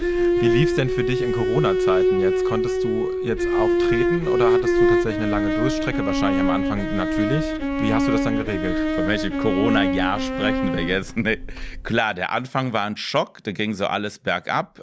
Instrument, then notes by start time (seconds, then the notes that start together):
viola
0.00 F4
0.83 F#4
3.36 F4
4.22 F#4
4.62 F4
5.08 D#4
5.90 C#4
6.77 D#4
7.59 C#4
8.46 D#4
9.30 C#4
10.14 C4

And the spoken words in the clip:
Wie lief's denn für dich in Corona-Zeiten jetzt? Konntest du jetzt auftreten oder hattest du tatsächlich eine lange Durchstrecke? Wahrscheinlich am Anfang natürlich. Wie hast du das dann geregelt? Von welchem Corona-Jahr sprechen wir jetzt? Nee. Klar, der Anfang war ein Schock, da ging so alles bergab.